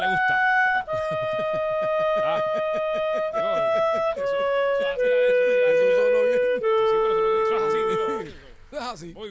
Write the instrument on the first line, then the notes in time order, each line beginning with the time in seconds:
clarinet
0.00 F#5
0.86 D#5
3.32 E5
4.15 C#5
4.96 B4
6.60 A4